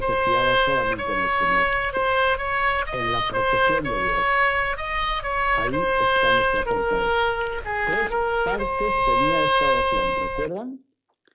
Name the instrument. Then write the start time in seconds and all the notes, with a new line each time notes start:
oboe
0.00 C5
0.97 C#5
1.92 C5
2.37 C#5
2.86 D#5
3.32 C5
3.84 C#5
4.77 D#5
5.23 C#5
5.72 C5
6.65 A#4
7.65 G#4
8.10 A#4
8.58 C5